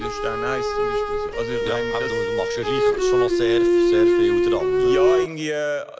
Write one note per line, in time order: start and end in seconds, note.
0.00 1.32 G#4
1.32 2.63 A#4
2.63 2.96 G#4
2.97 3.28 F#4
3.28 4.59 F4
4.59 5.25 F#4